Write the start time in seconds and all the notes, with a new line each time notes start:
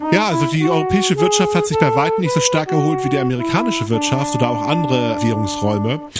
0.00 D#4
0.28 E4
0.58 F#4
1.13 G#4
1.69 A4
2.22 B4
2.62 F#4
3.34 E4
3.88 D4